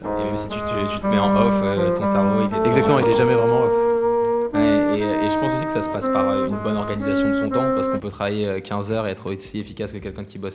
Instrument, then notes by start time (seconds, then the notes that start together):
bassoon
0.03 G#2
0.49 G#3
1.02 G3
1.75 F3
1.99 G3
2.50 A3
2.99 A#3
4.52 D4
4.98 D#4
6.00 C4
6.49 G#3
6.98 C#4
7.50 C4